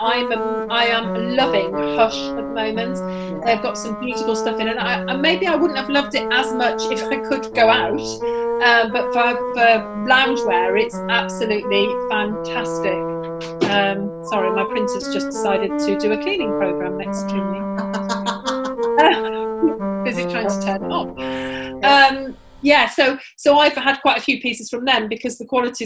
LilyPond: \new Staff \with { instrumentName = "bassoon" } { \time 4/4 \tempo 4 = 88 b8 a8 gis8 fis8 e8 d8 cis4 | fis4 gis4 a4 fis4 | gis4 a2 a,4 | ais4 b4 gis4 ais4 |
fis4 b4 e2~ | e4 a8 b8 cis'8 a8 d'4 | d4 g2 c'8 ais8 | a4 g8 f8 g8 f,8 c4 | }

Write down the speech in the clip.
I'm I am loving Hush at the moment. Yeah. They've got some beautiful stuff in, and, I, and maybe I wouldn't have loved it as much if I could go out. Um, but for, for loungewear, it's absolutely fantastic. Um, sorry, my printer's just decided to do a cleaning program next to me. Busy trying to turn it off. Um, yeah, so so I've had quite a few pieces from them because the quality